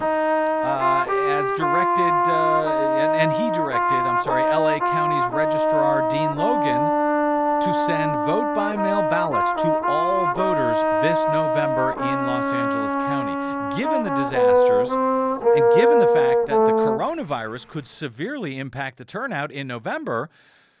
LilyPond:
\new Staff \with { instrumentName = "trombone" } { \time 4/4 \tempo 4 = 113 dis'4. f'8 g'4 f'4~ | f'4 dis'2 f'4 | dis'4 f'4 dis'2 | d'1~ |
d'8 dis'4 f'8 dis'8 f'4 dis'8~ | dis'2~ dis'8 cis'4.~ | cis'2 dis'8 cis'8 b4 | c'4 ais2 a4 | }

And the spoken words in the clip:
Uh, as directed, uh, and, and he directed, I'm sorry, LA County's Registrar Dean Logan to send vote by mail ballots to all voters this November in Los Angeles County. Given the disasters, and given the fact that the coronavirus could severely impact the turnout in November,